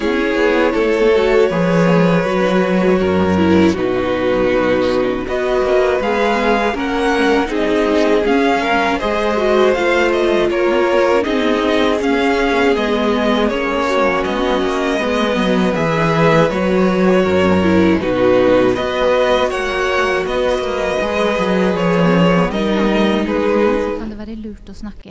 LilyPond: <<
  \new Staff \with { instrumentName = "violin" } { \time 4/4 \tempo 4 = 80 cis''1~ | cis''4 b'2 dis''4 | f''4 fis''4 dis''4 f''4 | dis''4 f''8 dis''8 cis''4 dis''4 |
f''4 dis''4 cis''4 dis''4~ | dis''4 e''4 cis''2 | b'4 dis''4 fis''4 dis''4~ | dis''4 cis''4 dis''4 b'4 | }
  \new Staff \with { instrumentName = "violin" } { \time 4/4 gis'4 a'4 b'2 | ais'4 fis'2 b'4~ | b'4 ais'4 gis'4. ais'8 | c''2 ais'4 gis'4~ |
gis'2~ gis'8 fis'4. | b'2. ais'4 | fis'4 b'4 cis''4 b'4~ | b'2 ais'4 gis'4 | }
  \new Staff \with { instrumentName = "viola" } { \time 4/4 e'4. fis'8 gis'4 fis'4~ | fis'8 e'8 dis'2 fis'4 | gis'4 cis'4 dis'4 cis'4 | gis'8 fis'8 f'2 dis'4 |
cis'4 b4 cis'2 | b4 gis'4 fis'4. e'8 | dis'4 fis'2. | gis'2 dis'2 | }
  \new Staff \with { instrumentName = "cello" } { \time 4/4 cis'8 b8 a4 f4 fis4 | fis,4 b,2 b8 ais8 | gis4 ais4 c'4 cis'4 | gis4 a4 ais4 c'4 |
cis'4 gis4 ais4 b8 ais8 | gis8 fis8 e4 fis4 fis,4 | b,4 b4 ais4 b8 ais8 | gis8 fis8 f4 g4 gis4 | }
>>